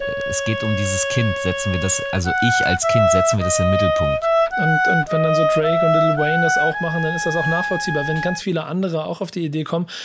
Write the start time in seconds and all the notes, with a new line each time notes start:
0.00 C#5
2.24 F#5
2.81 E5
3.37 D#5
4.20 E5
4.49 F#5
5.06 D#5
5.62 E5
6.16 F#5
6.72 G#5